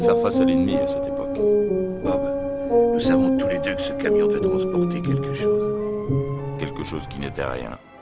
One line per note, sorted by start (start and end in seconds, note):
0.00 0.33 A#3
0.33 0.67 C4
0.70 1.36 C#4
1.36 1.67 G#3
1.67 2.01 F#3
2.04 2.69 C#4
2.69 3.03 A#3
3.03 3.36 C4
3.36 4.04 C#4
4.04 4.37 G#3
4.41 4.73 F#3
4.73 5.05 F3
5.05 5.38 C#3
5.39 6.06 G#3
6.08 6.75 C#3